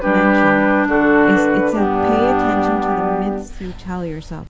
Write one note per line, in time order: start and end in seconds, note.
0.00 0.87 G3
0.00 1.73 D4
0.00 0.87 G4
0.00 0.86 B4
0.87 1.73 D3
0.87 1.71 F#4
0.87 1.31 A4
1.33 1.76 B4
1.71 3.46 G2
1.71 3.47 B3
1.71 3.42 D4
1.71 3.47 G4